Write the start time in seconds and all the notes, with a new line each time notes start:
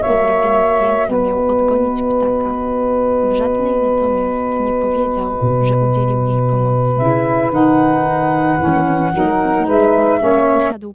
0.00 A#3 F#4 C#5 E5
1.08 B3 B4 D#5
5.41 B2
6.97 C#3 E4 E5
7.50 D#3 D#4 F#5
8.58 E3 C#4
9.14 F#3 D#4 A#4
9.66 G#3 B4 E5
10.20 A#3 C#4 C#5